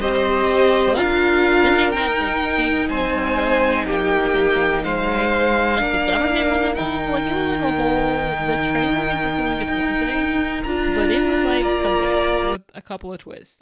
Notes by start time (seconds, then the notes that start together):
0.00 C4 G4 C5 D#5
0.95 D4 F4 A#4 F5
1.91 D#4 G5
1.97 D#4
2.88 C4 C5 G#5
3.86 A#3 G4 G5
4.83 G#3 C5 F5
5.78 A#3 D4 A#4
6.74 D#3 D#4 G5
9.67 D#4
10.63 D4 F4 A#5
11.61 A#3 D5